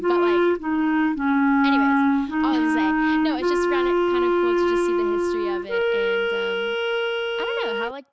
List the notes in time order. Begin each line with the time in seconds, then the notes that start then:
0.00 F4
0.59 D#4
1.15 C#4
2.27 D#4
3.38 F4
5.68 A#4